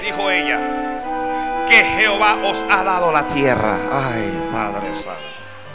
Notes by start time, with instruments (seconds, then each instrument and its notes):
0.00 bassoon D4, clarinet D4, oboe A4, flute F#5
0.54 bassoon C4
1.00 bassoon B3, clarinet D#4, oboe B4, flute G5
1.52 clarinet E4
2.01 bassoon A3, oboe C5, flute F#5
3.02 bassoon B3, clarinet D#4, oboe B4
4.02 bassoon E3, clarinet E4, flute G#5
4.76 clarinet D#4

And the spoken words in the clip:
dijo ella, que Jehová os ha dado la tierra. Ay, Padre Santo.